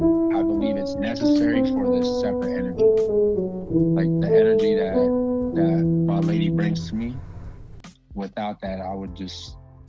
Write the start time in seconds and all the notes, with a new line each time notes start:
0.00 E4
0.59 C#4
1.21 D4
1.52 C4
1.83 B3
2.77 A3
3.08 G#3
3.35 F#3
3.70 E3
4.27 A3
4.93 B3
5.52 E3